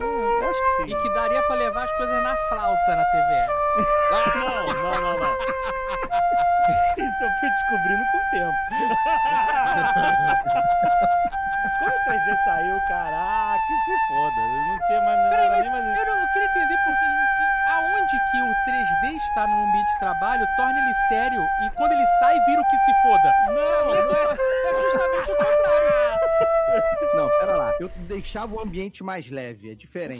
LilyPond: \new Staff \with { instrumentName = "flute" } { \time 4/4 \tempo 4 = 69 ais'8 c''8 d''4 dis''4 f''4 | d''4 c''2 f''4 | g''2 a''4 g''4 | f''4 g''2 a''4~ |
a''4 f''4 g''2~ | g''2 gis''4 g''4~ | g''4 f''4 g''4 d''4 | c''4 d''4 e''4 d''4 | }